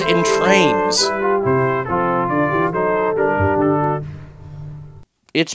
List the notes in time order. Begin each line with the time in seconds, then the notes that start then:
0.00 A3 E4 A4 C5
0.25 G3
0.44 F#3 D4
0.96 G3 E4 G4 B4
1.21 F4
1.42 C3 E4 C5
1.84 F3 C4 F4 A4
2.28 D3 D4 D5
2.49 E3 G4
2.70 F#3 D#4 A4 C5
3.14 G3 D4 A#4
3.37 G2 G4
3.56 D3 A4
3.80 F#4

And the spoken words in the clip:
and trains? It's